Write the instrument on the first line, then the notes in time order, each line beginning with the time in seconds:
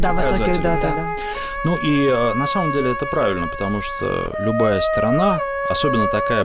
flute
0.01 G#4
1.34 C#5
4.31 D#5
5.38 C#5